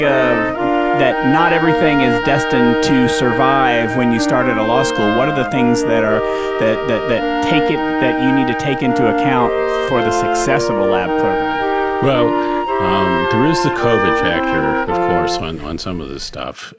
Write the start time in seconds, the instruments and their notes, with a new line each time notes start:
0.00 bassoon C4, clarinet D#4, oboe A4, flute D#5
0.53 bassoon D4, clarinet F4, oboe A#4, flute F5
1.09 bassoon D#4, clarinet D#4, flute G5
1.64 bassoon A#3, flute F5
1.94 clarinet D4
2.20 bassoon D#3, clarinet D#4, flute G5
3.87 bassoon D#4
4.15 bassoon D4
4.39 bassoon C4, oboe C5
4.68 bassoon A#3
4.94 bassoon G#3, flute F5
5.51 bassoon A#3, clarinet D4, oboe A#4
5.79 flute D#5
6.05 bassoon D#3, clarinet G4
7.15 bassoon A#3, clarinet D4, flute F5
7.72 clarinet D#4, bassoon D#4, flute G5
8.81 bassoon A#3, clarinet D4, flute F5
9.34 clarinet G4, oboe C5, flute D#5
9.91 bassoon A3, clarinet F4, flute F5
10.47 bassoon A#3, oboe A#4, flute D5
11.01 bassoon D#3, clarinet D#4, flute G5
11.57 bassoon D#4, clarinet G4
12.10 bassoon D4, clarinet F4, flute A#5
12.66 bassoon E4, clarinet G4, oboe C5
13.22 bassoon F4, flute A5
13.47 clarinet F4
13.77 bassoon A#3, oboe D5, flute G5
14.03 clarinet E4
14.18 clarinet D4
14.30 bassoon C4, clarinet E4, oboe C5
14.61 oboe A#4
14.86 bassoon F3, clarinet F4, oboe A4, flute F5